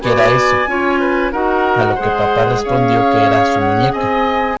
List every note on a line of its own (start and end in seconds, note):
0.00 0.66 B3
0.00 0.66 F#4
0.00 0.69 D5
0.00 1.30 G#5
0.67 1.32 C#4
0.67 1.32 F4
0.67 1.00 C#5
1.00 1.32 B4
1.32 1.97 D#4
1.32 1.97 F#4
1.32 1.95 A#4
1.32 2.62 F#5
1.95 2.65 G#3
1.95 4.57 G#4
1.95 2.60 C5
2.64 3.93 C#4
2.64 3.92 C#5
2.64 3.59 F5
3.59 3.92 F#5
3.92 4.57 C4
3.92 4.57 D#5
3.92 4.57 G#5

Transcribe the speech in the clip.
era eso, a lo que papá respondió que era su muñeca.